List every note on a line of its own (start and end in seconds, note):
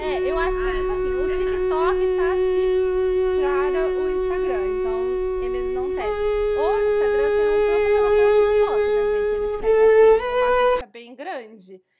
0.00 6.00 F#4
6.00 9.60 G#4
9.63 10.19 A4
10.19 10.79 B4